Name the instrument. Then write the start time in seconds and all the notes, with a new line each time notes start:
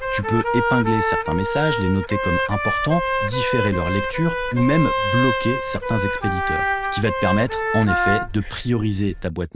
oboe
0.00 C5
0.23 A4
0.44 A#4
0.84 A4
1.24 A#4
2.08 C5
2.49 D5
2.89 C5
3.31 B4
3.71 C5
4.13 B4
4.55 C5
5.81 B4
6.21 G4
7.03 C5
7.49 A4
7.86 F4